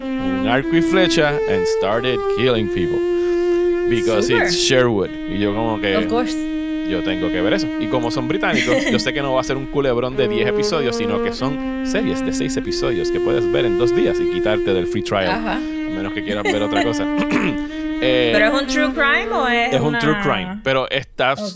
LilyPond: \new Staff \with { instrumentName = "viola" } { \time 4/4 \tempo 4 = 95 c'4 e'4 a'4 g'4 | f'1 | dis'1~ | dis'1 |
gis4 ais4 c'2 | f'1 | dis'2 d'2 | dis'4 d'8 c'8 ais2 | }